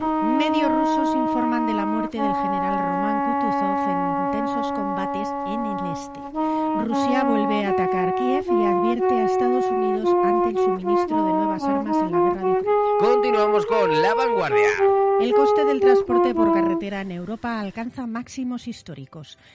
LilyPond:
\new Staff \with { instrumentName = "saxophone" } { \time 4/4 \tempo 4 = 114 dis'1 | cis'1~ | cis'1 | dis'4 cis'4. fis'4. |
f'4 fis'2 f'4 | fis'8 f'8 dis'4 cis'8 dis'8 f'8 fis'8 | gis'2 ais'4. gis'8 | g'4 gis'4 g'8 f'8 e'4 | }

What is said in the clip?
Medios rusos informan de la muerte del general Roman Kutuzov en intensos combates en el este. Rusia vuelve a atacar Kiev y advierte a Estados Unidos ante el suministro de nuevas armas en la guerra de Ucrania. Continuamos con La Vanguardia. El coste del transporte por carretera en Europa alcanza máximos históricos.